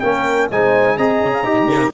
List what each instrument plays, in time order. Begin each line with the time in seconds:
0.00 tuba A#3, trombone C#4, horn A#4, trumpet G5
0.51 tuba G#3, trombone D#4, horn C5, trumpet G#5
0.96 tuba C4, trombone G#4, horn D#5, trumpet A#5
1.20 tuba C#4
1.33 horn F5
1.43 tuba D#4, trombone G4, horn D#5
1.67 horn A#4